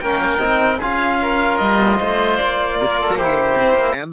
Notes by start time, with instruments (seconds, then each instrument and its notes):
0.00 cello A#3, trombone C#4, oboe A#4, violin G5
0.38 cello C4, trombone D#4
0.78 cello C#4, trombone F4, oboe G#4, violin F5
1.21 oboe A#4
1.57 cello G3, violin D#5
1.99 cello A3, oboe C5
2.36 cello A#3, violin D5
2.79 oboe A#4
3.01 oboe A4
3.17 trombone E4, oboe G4, violin C5
3.54 cello C4
3.74 cello A#3